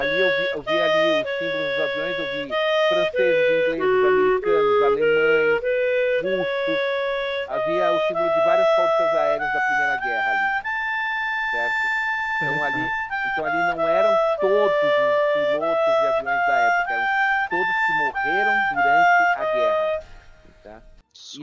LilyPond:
\new Staff \with { instrumentName = "clarinet" } { \time 4/4 \tempo 4 = 96 cis''4 dis''4 cis''2 | dis''4 b'4 fis'4 gis'4 | ais'4 b'4 cis''2 | dis''4 e''2 fis''4 |
g''4 a''2.~ | a''4 g''8 f''8 e''4 d''4~ | d''4 e''4 f''4 g''4 | a''4 g''4 f''4 dis''4 | }